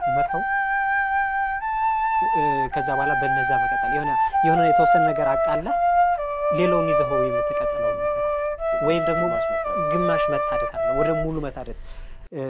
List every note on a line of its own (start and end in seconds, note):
0.00 0.27 F5
0.27 1.60 G5
1.60 2.67 A5
2.71 4.02 G5
4.02 4.29 A5
4.32 4.55 G5
4.55 5.07 F5
5.07 5.61 E5
5.66 6.17 F5
6.17 8.57 D5
8.57 9.63 E5
9.63 10.70 D5
10.73 11.27 E5